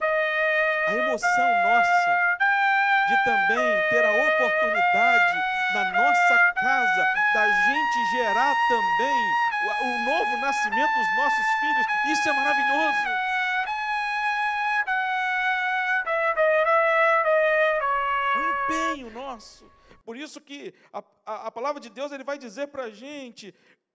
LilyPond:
\new Staff \with { instrumentName = "trumpet" } { \time 4/4 \tempo 4 = 101 dis''2 f''2 | g''2 dis''2 | f''4 fis''4 f''4 fis''4 | gis''4 ais''2. |
gis''2 a''2 | gis''2 fis''4 gis''4~ | gis''4 fis''2 e''8 dis''8 | e''4 dis''4 cis''2 | }